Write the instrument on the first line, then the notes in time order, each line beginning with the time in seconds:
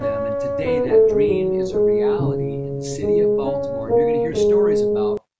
tuba
0.00 C#4
0.65 B3
0.89 A3
1.09 G#3
1.27 F#3
1.73 G#3
2.19 C#3
3.01 G#3
3.43 C#4
3.88 A#3
4.33 G#3